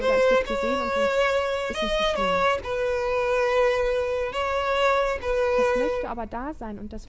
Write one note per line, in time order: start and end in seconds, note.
0.00 0.43 C5
0.46 1.74 C#5
1.74 2.15 D#5
2.15 2.59 C#5
2.63 4.32 B4
4.32 5.18 C#5
5.21 6.08 B4